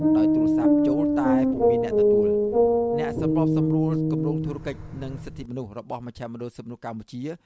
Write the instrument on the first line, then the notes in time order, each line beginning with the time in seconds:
tuba
0.00 D#4
0.61 D4
1.23 C4
1.60 A#3
1.89 G#3
2.52 A#3
3.17 D#3